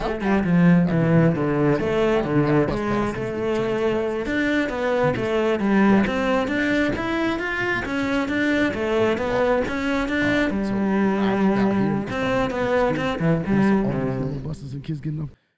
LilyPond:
\new Staff \with { instrumentName = "cello" } { \time 4/4 \tempo 4 = 134 a8 g8 f4 e4 d4 | a4 d4 gis4 a4~ | a4. d'4 b4 a8~ | a8 g4 c'4 d'4 e'8~ |
e'8 f'4 cis'4 d'4 a8~ | a8 b4 cis'4 d'4 g8~ | g2. c'4 | b4 c'8 e8 g4 c4 | }